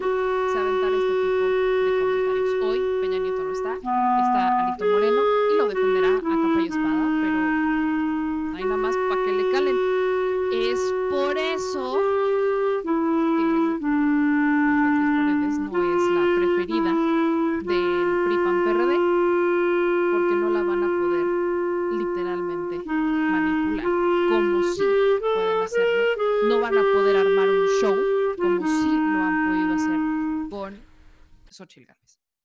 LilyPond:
\new Staff \with { instrumentName = "clarinet" } { \time 4/4 \tempo 4 = 63 fis'1 | b4 gis'4 fis'8 e'8 dis'4~ | dis'4 fis'2.~ | fis'8 g'4 e'4 d'4.~ |
d'8 f'4 e'4 f'4.~ | f'1 | dis'4 f'4 g'8 a'8 ais'8 gis'8 | g'4.~ g'16 f'16 dis'2 | }